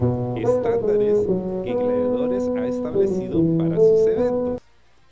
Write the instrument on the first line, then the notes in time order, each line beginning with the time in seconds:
tuba
0.00 B2
0.43 B3
0.63 A#3
0.81 G#3
1.27 F#3
1.67 B3
2.93 G3
3.09 F#3
3.33 E3
3.74 A3
4.16 B3